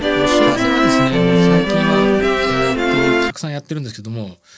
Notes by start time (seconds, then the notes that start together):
0.00 B3 D4 G4 D5
0.28 F4
0.54 C4 E4 E5
1.11 F3 A4 D5
1.64 G3 B3 G4
2.18 C4 E5
2.49 A#3
2.74 A3 F4 F5